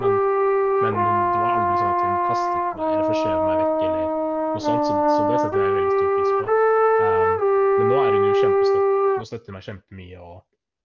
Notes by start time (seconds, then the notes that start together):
0.00 G4
0.94 F4
2.76 D#4
4.61 D4
5.51 G4
6.46 A4
7.38 G4